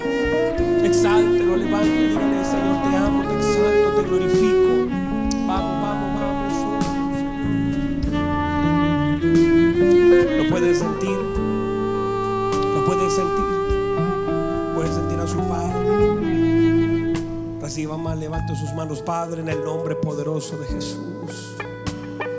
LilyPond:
\new Staff \with { instrumentName = "viola" } { \time 4/4 \tempo 4 = 111 ais'4 f'2 dis'4 | cis'2 gis'4. fis'8~ | fis'4 cis'2.~ | cis'2. d'4~ |
d'4 e'4 f'4 dis'8 f'8 | g'1~ | g'1~ | g'4 gis'4 e'2 | }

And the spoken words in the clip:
Exáltelo, levante, dígale, Señor, te amo, te exalto, te glorifico. Vamos, vamos, vamos, oh, Señor. ¿Lo puedes sentir? ¿Lo puedes sentir? Puede sentir a su Padre. Reciba más, levante sus manos, Padre, en el nombre poderoso de Jesús.